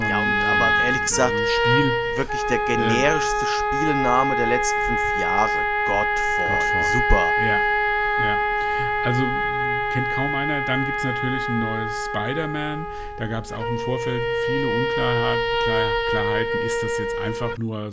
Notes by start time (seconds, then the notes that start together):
0.00 G#4
1.11 A#4
2.27 G#4
13.59 A#4